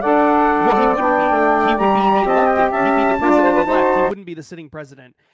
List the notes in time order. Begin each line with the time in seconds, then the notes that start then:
0.00 D4 A4 D5 F#5
0.74 C4
0.96 B3 D4 G5
1.30 A3
1.77 G3 G4 A#5
2.24 C4 D#5 A5
2.46 G5
2.70 C#4 E5 A5
3.18 D4 F4 D5
3.42 C5
3.53 B4
3.65 D#4 F#4 C5